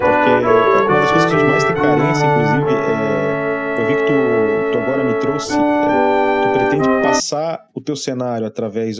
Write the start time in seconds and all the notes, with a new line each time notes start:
0.00 B3 D4 F#4 B4
0.22 G#4
0.41 A3 E4 A4 C#5
0.64 G3
0.87 F#3 F#4 D5
1.10 E3
1.30 D3 G4 E5
1.53 C#3
1.75 D3 F#4 F#5
1.98 E4
2.16 D4
2.63 A3 C#4 E5
5.48 D4 F#5
5.89 B3 G4 G5
6.78 C4 D#5
7.03 D4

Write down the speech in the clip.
Porque é uma das coisas que a gente mais tem carência, inclusive, é. Eu vi que tu, tu agora me trouxe. é, tu pretende passar o teu cenário através.